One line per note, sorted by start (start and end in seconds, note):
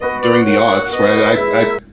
0.00 0.46 B3
0.00 1.33 F#4
0.00 0.41 B4
0.00 0.21 D#5
0.21 0.44 D5
0.41 0.89 A#3
0.41 0.86 C#5
0.41 0.92 F#5
0.89 1.11 B3
0.89 1.58 B4
0.89 1.34 D#5
1.11 1.34 A#3
1.33 1.79 G#3
1.33 1.79 E4
1.33 1.79 E5
1.58 1.79 A#4